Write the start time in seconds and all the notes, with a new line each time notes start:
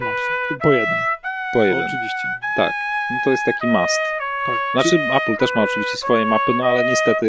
0.00 B4
0.60 E5
1.23 F#5
2.41 G#5
3.60 D#5
4.19 C#5
4.78 D#5
5.38 B4
6.02 C#5
6.62 D#5